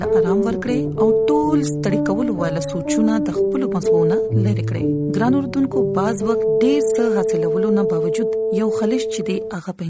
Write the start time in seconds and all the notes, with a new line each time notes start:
0.02 A3
0.25 G3
0.49 F#3
0.67 D3
0.95 A3
1.43 D3
1.88 D4
2.38 C#4
2.85 D4
3.34 G3
3.83 A3
4.30 A2
4.79 D3
5.25 F#3
5.71 G3
6.19 A3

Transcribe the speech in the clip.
له آرام ورکړي او ټول ستړي کول ول سوچونه د خپل مزغونه لري کړي ګران اردوونکو باز وخت ډیر څه حاصلولو نه باوجود یو خلش چې دی هغه په